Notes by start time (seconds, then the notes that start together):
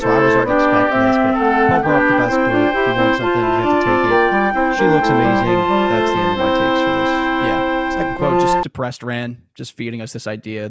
0.00 A3 E4 A4 C5
0.43 B3 D4 G4 D5
0.89 C4 E5
1.33 A3 A4 F#5
1.82 B3 D4 G4 G5
2.27 C4 E4 C5
2.48 D4 F4
2.73 E4 G4
2.94 C4 E4
3.18 F4 A5
3.41 E4
3.62 D4 D5
3.85 C4
4.08 A#3 G5
4.30 G3
4.52 C4 E4 C5
4.77 A#3 D4
5.00 A3 E4
5.22 G3
5.44 F3 F4 A5
5.68 G3
5.90 A3
6.13 F3
6.34 C4 E4 G5
8.18 F3 F4 A5